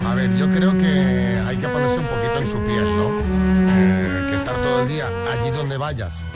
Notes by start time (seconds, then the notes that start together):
0.00 F#3
1.62 B3
2.00 A#3
2.43 G#3
3.24 F#3
4.06 C#4
4.46 B3
4.87 A#3